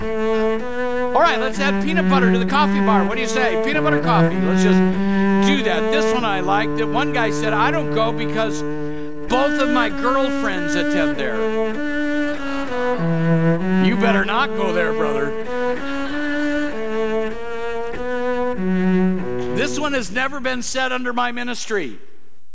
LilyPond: \new Staff \with { instrumentName = "cello" } { \time 4/4 \tempo 4 = 97 a4 b4 a8 g8 fis4 | g4 a4 d8 e8 fis4 | g4 a4 d2~ | d2. d'4 |
cis'4 d'4 a4 d'4 | cis'8 b8 e4 fis8 g8 a4~ | a4 b8 cis'8 d'4 a4 | ais4 b4 fis4 b,4 | }